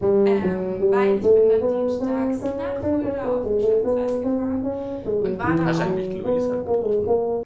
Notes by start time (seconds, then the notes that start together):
0.01 G3
0.42 F#3
0.80 G3
1.23 A3
1.61 B3
1.99 C4
2.41 C#4
2.82 D4
3.03 C#4
3.24 B3
3.44 G#3
3.62 A3
3.84 B3
4.23 C4
4.63 C#4
5.05 G#3
5.21 F#3
5.43 E3
5.83 F#3
6.24 B3
6.66 A#3
6.82 G#3
7.07 A#3